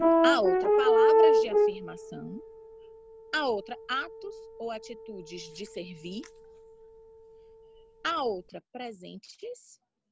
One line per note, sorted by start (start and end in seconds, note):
0.00 0.41 E4
0.43 0.64 F#4
0.64 0.83 G#4
0.83 1.47 A4
1.51 1.71 G#4
1.71 8.49 A4